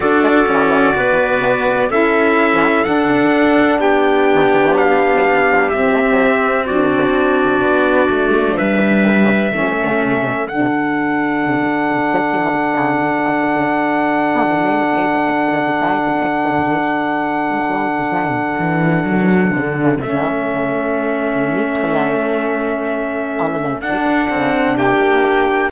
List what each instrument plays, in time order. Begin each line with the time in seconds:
0.00 cello D4, saxophone F#4, clarinet A4, trumpet D5
0.46 cello C#4
0.94 cello B3, clarinet B4
1.89 cello C#4, saxophone E4, clarinet A4, trumpet E5
2.84 saxophone D4, cello D4, trumpet F#5
3.78 cello B3, clarinet G4, trumpet G5
4.76 trumpet F5
5.69 cello C4, saxophone C4, trumpet E5
6.65 saxophone D4, clarinet F#4, trumpet D5
7.61 cello B3
8.09 cello A3
8.56 cello G3, clarinet B4, trumpet E5
9.51 cello A3, saxophone C#4, clarinet A4
10.46 cello D3, saxophone D4, trumpet F#5
18.59 cello E3
19.03 cello F#3
19.50 cello D3
20.00 cello A3, saxophone C#4, trumpet E5
23.81 cello D4, saxophone D4, trumpet F#5
24.29 cello C4
24.76 cello A#3, clarinet G4, trumpet G5